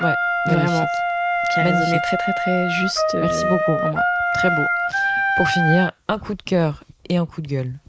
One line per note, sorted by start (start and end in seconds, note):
0.00 2.95 F5
2.96 3.94 D#5
3.95 4.92 F5
4.92 5.90 G5